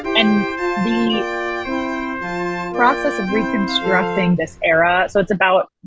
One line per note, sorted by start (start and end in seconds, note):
0.00 0.57 E4
0.00 0.54 G4
0.00 1.12 C5
0.00 0.57 G5
0.57 1.64 F4
0.57 1.12 F4
0.57 1.09 A5
1.09 1.65 A#3
1.09 1.64 D5
1.09 2.17 G5
1.64 2.19 C4
1.64 2.18 E4
1.64 2.72 C5
2.18 2.71 F3
2.18 3.26 F4
2.18 2.73 A5
2.71 3.25 A#3
2.71 3.27 D5
2.71 3.66 G5
3.28 3.81 C4
3.28 3.81 E4
3.28 4.36 C5
3.66 4.34 F5
3.81 4.35 F3
3.81 4.35 A4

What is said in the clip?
And the process of reconstructing this era. So it's about